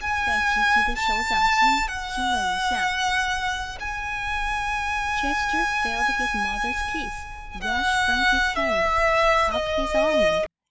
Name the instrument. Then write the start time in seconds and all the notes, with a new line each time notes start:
violin
0.00 G#5
0.95 A5
1.87 F#5
3.79 G#5
7.60 F#5
8.55 E5
9.50 D#5